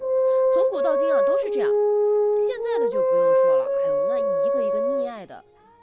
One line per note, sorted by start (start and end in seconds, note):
0.00 0.72 C5
0.72 1.42 C#5
1.42 2.52 G#4
2.55 2.91 A#4
2.91 3.64 C5
3.64 5.10 C#5